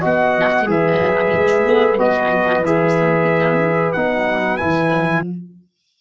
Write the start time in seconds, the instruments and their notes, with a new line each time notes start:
0.00 tuba B3, trombone F#4, horn D#5, trumpet F#5
0.65 tuba E3, trombone G#4, horn B4, trumpet E5
1.00 tuba F#3
1.33 tuba G#3
1.67 tuba A3
1.98 tuba B3, trombone F#4, trumpet D#5
2.62 tuba E3, trombone G#4, trumpet E5
3.92 tuba B3, trombone D#4, trumpet F#5
4.57 tuba E3, trombone E4, trumpet G#5